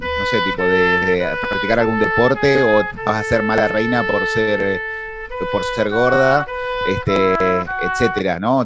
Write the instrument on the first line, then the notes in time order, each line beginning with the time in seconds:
oboe
0.01 B4
0.57 A4
1.19 B4
1.78 A4
2.34 G#4
2.97 A4
5.30 B4
5.89 F#4
6.47 B4
7.06 E4
7.66 F#4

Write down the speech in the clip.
no sé, tipo, de, practicar algún deporte o vas a ser mala reina por ser, por ser gorda este, etcétera, ¿no?